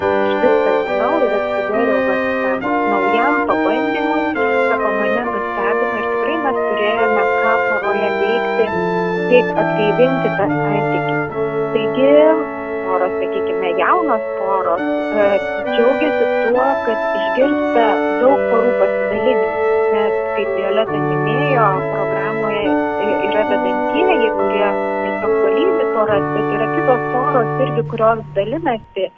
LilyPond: <<
  \new Staff \with { instrumentName = "trumpet" } { \time 4/4 \tempo 4 = 69 g''2 dis''4 f''4 | g''4 f''8 dis''8 d''4. dis''8 | f''4 g''4 a''4 g''4 | f''4 e''2.~ |
e''4 fis''4 g''4 a''4 | fis''4 e''2. | d''4 e''4 fis''2 | e''2 d''2 | }
  \new Staff \with { instrumentName = "horn" } { \time 4/4 b'8 c''8 d''4 c''4 ais'4~ | ais'4 c''4 ais'2 | c''4 ais'4 a'4 e''4 | a'1 |
cis''4 d''2 e''4 | d''2. cis''4 | a'2. b'4~ | b'4 a'2. | }
  \new Staff \with { instrumentName = "trombone" } { \time 4/4 d'4 g'2 f'4 | dis'8 d'8 c'4 f'2~ | f'4 e'4. d'4 cis'8 | d'4 cis'2. |
a'2 b'4 e'4 | fis'8 a'8 b'4 a'4. g'8 | fis'4 e'4 d'2~ | d'4 cis'4 fis'2 | }
  \new Staff \with { instrumentName = "tuba" } { \time 4/4 g8 a8 b4 c'4 d'4 | dis'4 a4 ais2 | a4 g4 f4 e4 | d4 a2.~ |
a4 d'8 cis'8 b4 cis'4 | d'4 g4 a2 | d4 cis'4 d'8 cis'8 b8 a8 | g4 a4 d2 | }
>>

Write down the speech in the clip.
aš viską žinau ir atsivėriau va, tam naujam pabandymui, sako, mane nustebino ir tikrai mes turėjome ką poroje veikti, kaip atgaivinti tą santykių. Taigi poros, sakykime, jaunos poros e, džiaugiasi tuo, kad išgirsta daug porų pasidalinimų. Nes, kaip Violeta minėjo, programoje e, yra vedantieji, kurie tiesiog palydi poras, bet yra kitos poros irgi, kurios dalinasi.